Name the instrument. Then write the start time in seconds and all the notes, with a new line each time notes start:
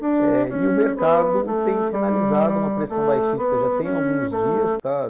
bassoon
0.00 D4
0.48 C#4
0.96 B3
1.46 A3
1.91 G3
2.89 A3
3.36 B3
3.82 C#4
4.31 A3